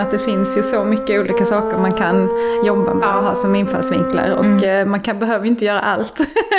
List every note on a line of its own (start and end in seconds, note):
0.00 1.28 C4
1.28 1.54 A#3
1.55 2.07 A3
2.08 3.10 A#3
3.10 3.62 B3
3.63 4.65 C4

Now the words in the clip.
Att det finns ju så mycket olika saker man kan jobba med ja. och ha som infallsvinklar. Och mm. Eh, man kan, behöver inte göra allt.